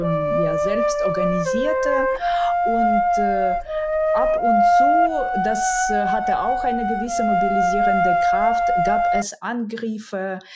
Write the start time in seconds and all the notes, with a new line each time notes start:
0.00 D5
1.45 C5
2.18 F5
3.65 D#5
4.37 F5
5.07 F#5
7.06 F5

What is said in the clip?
ja selbst organisierte. Und äh, ab und zu, das äh, hatte auch eine gewisse mobilisierende Kraft, gab es Angriffe